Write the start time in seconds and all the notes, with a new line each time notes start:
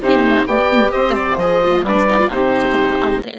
0.00 C3 D#4 G4 C5
0.46 B3 G4 D5 G5
0.91 C4 C5 D#5
1.14 D5
1.37 F3 G#4 D#5
1.62 F4
1.83 G3 D4 B4 D5
2.08 D#4
2.18 F4
2.29 C3 D#4 G4 C5